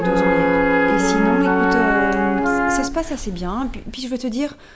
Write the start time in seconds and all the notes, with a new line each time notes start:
0.00 F3 C#4 G#4 B4
0.96 F#3 A4
1.44 F#4
1.92 C#3 G#4
2.42 F4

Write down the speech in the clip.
2 ans hier. Et sinon, écoute, euh, ça se passe assez bien. Puis, puis je vais te dire,